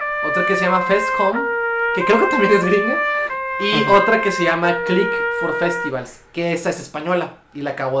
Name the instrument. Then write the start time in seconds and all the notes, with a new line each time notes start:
trumpet
0.00 D5
0.66 C5
1.34 A#4
1.99 C5
2.62 D5
3.29 C5
4.62 A#4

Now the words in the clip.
Otra que se llama Fest Home, que creo que también es gringa. Y otra que se llama Click for Festivals, que esa es española y la acabo